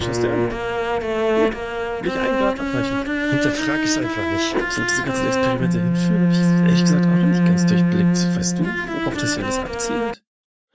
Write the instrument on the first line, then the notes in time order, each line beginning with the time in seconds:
cello
0.00 A#2
0.50 A#3
1.01 A3
1.53 A#3
2.06 C4
2.57 C#4
3.06 D4
3.56 D#4
4.02 E4
4.60 F4
5.06 C4
5.59 F3
8.64 F4
8.87 E4
9.14 D4
9.41 C4
9.66 A#3